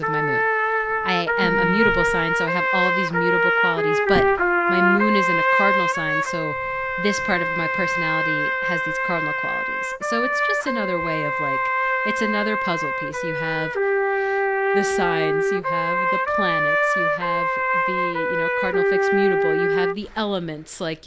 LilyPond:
\new Staff \with { instrumentName = "trumpet" } { \time 4/4 \tempo 4 = 96 a'2 ais'2 | c''4 ais'4 gis'8 g'8 f'4 | c''4. cis''8 c''2~ | c''1 |
d''4 c''2.~ | c''4 b'4 g'2~ | g'4 c''4 d''4. c''8~ | c''4 b'4 g'2 | }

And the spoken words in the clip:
of my moon. I am a mm-hmm. mutable sign, so I have all these mutable qualities. But my moon is in a cardinal sign, so this part of my personality has these cardinal qualities. So it's just another way of like, it's another puzzle piece. You have the signs, you have the planets, you have the, you know, cardinal fixed mutable, you have the elements. Like,